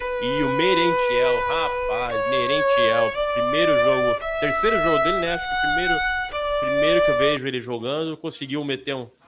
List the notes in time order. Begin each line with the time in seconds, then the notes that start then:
0.00 B4
2.10 C#5
3.14 D5
4.21 E5
5.26 F#5
6.32 D5